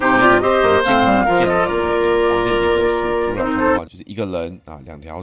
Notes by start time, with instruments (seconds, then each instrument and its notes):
0.00 bassoon C3, clarinet D#4, oboe G4, flute C5
0.20 clarinet F4, flute D5
0.40 bassoon C4, clarinet G4, oboe C5, flute D#5
0.62 bassoon A#3
0.84 bassoon A3, clarinet C4, flute F5
1.04 bassoon G3
1.25 bassoon F3, clarinet F4, oboe A#4
1.45 oboe A4, flute D#5
1.65 bassoon A#3, oboe A#4, flute D5
3.36 bassoon C4, clarinet D#4, flute C5
3.58 oboe A4